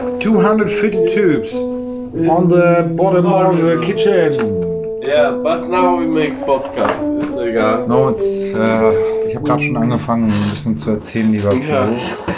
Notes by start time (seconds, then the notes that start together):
0.00 B3
0.32 A3
0.63 G#3
0.92 A3
1.51 B3
2.15 E3
3.93 A3
5.15 B3
5.76 C4
6.36 C#4
6.98 D4
7.30 C#4
7.58 B3
7.89 A3
8.17 G3
8.77 A3
9.40 D3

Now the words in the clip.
250 tubes on the bottom of the kitchen. Yeah, but now we make podcast. Ist egal. No, it's, äh, ich habe gerade schon angefangen, ein bisschen zu erzählen, lieber Ja.